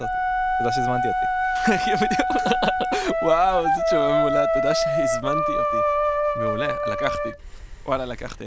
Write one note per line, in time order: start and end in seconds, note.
0.00 3.04 F#5
3.04 3.40 E5
3.42 3.60 F#5
3.63 3.77 G5
3.77 5.21 E5
5.21 7.38 D5